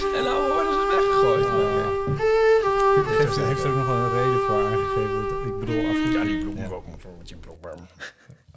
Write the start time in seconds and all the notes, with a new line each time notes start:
0.00 G4
2.18 A4
2.61 G4
3.06 A4
3.27 G4
5.66 D#4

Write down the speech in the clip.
en nou worden ze weggegooid. Ah. Nou, ja. Heeft, er ook nog een reden voor aangegeven? Dat- Ik bedoel, afge... ja, die bloemen Ja. ook met die bloemen.